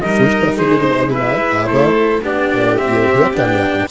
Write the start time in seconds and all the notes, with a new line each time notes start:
0.00 G3 D#4 A#4 D#5
0.57 G#3 G#4 C5
0.80 C5
1.08 E4 B4 E5
1.66 A3 A4 C5
2.22 B3 D4 G4 D5
2.77 C4 E5
3.33 B3 D4 G5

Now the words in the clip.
furchtbar findet im Original, aber äh, ihr hört dann ja auch